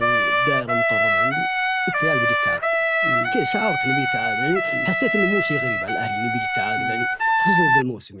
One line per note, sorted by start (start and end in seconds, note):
0.00 0.65 D5
0.68 1.31 E5
1.31 1.93 F#5
1.93 2.58 D5
2.61 3.24 E5
3.24 4.55 F#5
4.55 5.85 E5
5.87 7.18 F#5
7.19 7.82 A5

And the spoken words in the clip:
الدائرة المقربة عندي قلت يا بيجي التعادل. كذا شعرت إنه بيجي التعادل. يعني حسيت إنه مو شيء غريب على الأهلي إنه بيجي التعادل. يعني خصوصا ذا الموسم